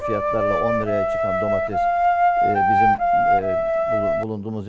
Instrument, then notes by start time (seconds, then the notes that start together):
flute
0.00 D5
0.85 E5
1.71 F5
2.54 G5
2.98 F5
3.40 E5